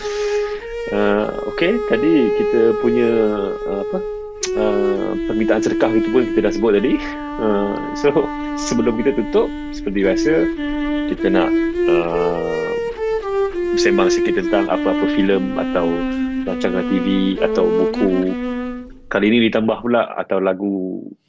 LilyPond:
\new Staff \with { instrumentName = "viola" } { \time 4/4 \tempo 4 = 102 gis'4 ais'4 gis'2~ | gis'2.~ gis'8 fis'8~ | fis'8 e'2. d'8~ | d'1~ |
d'4 e'4 d'4 e'4 | f'8 a'8 ais'4 a'8 g'8 f'4~ | f'8 e'8 d'4 c'2 | b4. a4 b16 c'16 b4 | }